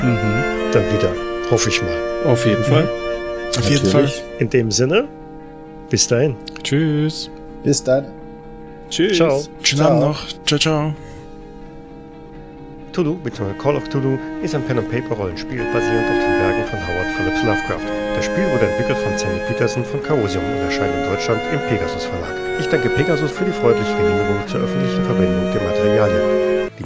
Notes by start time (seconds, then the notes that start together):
0.00 A3 F4 C5 F5
0.57 D#5
1.11 A#3 A#4 D5
4.42 D#3 D#4 G5
13.36 D#4
15.56 D4 F4 G#5
16.65 D#4 G5
17.78 G#3 C5 G#5
18.91 G#4
20.02 C#4 C#5 F5
21.13 B3
22.22 A#3 F#4 F#5
23.35 G#3 G#4 F5
24.46 F#3 A#4 D#5
25.57 G#3 G#4 C5
26.13 F#4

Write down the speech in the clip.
Mhm. dann wieder. Hoffe ich mal. Auf jeden Fall. Auf jeden Fall. In dem Sinne, bis dahin. Tschüss. Bis dann. Tschüss. Ciao. Schönen Ciao. Abend noch. Ciao, ciao. Cthulhu bzw. Call of Cthulhu ist ein Pen-and-Paper-Rollenspiel basierend auf den Werken von Howard Phillips Lovecraft. Das Spiel wurde entwickelt von Sandy Peterson von Chaosium und erscheint in Deutschland im Pegasus Verlag. Ich danke Pegasus für die freundliche Genehmigung zur öffentlichen Verwendung der Materialien. Die